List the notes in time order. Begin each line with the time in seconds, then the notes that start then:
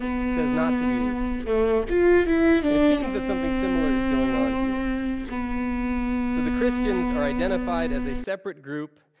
0.00 B3
1.46 A3
1.89 F4
2.26 E4
2.62 D4
3.00 C4
5.29 B3